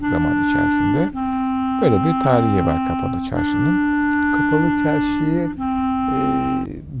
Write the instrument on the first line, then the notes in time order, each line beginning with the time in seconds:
clarinet
0.00 D4
1.12 C4
3.32 D4
5.56 C4